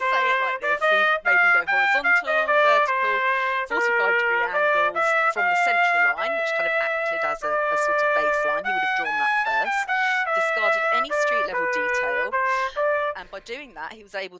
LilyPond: \new Staff \with { instrumentName = "trumpet" } { \time 4/4 \tempo 4 = 146 c''4. d''8 dis''4 f''4 | g''4 f''8 dis''8 d''4 c''4~ | c''4 ais'2 d''4 | e''4 f''2 e''4~ |
e''2 d''2~ | d''4 fis''4 gis''4 a''8 g''8 | fis''4 e''2 d''4 | b'2 c''4 d''4 | }